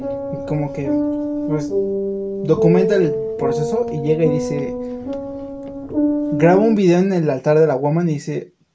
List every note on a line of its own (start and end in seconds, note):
0.00 0.84 C#4
0.84 1.69 D4
1.69 2.53 G3
2.54 3.38 A3
3.38 4.23 A#3
4.23 5.05 B3
5.05 5.90 C#4
5.93 6.76 D4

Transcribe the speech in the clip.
como que, pues, documenta el proceso y llega y dice, graba un video en el altar de la woman y dice,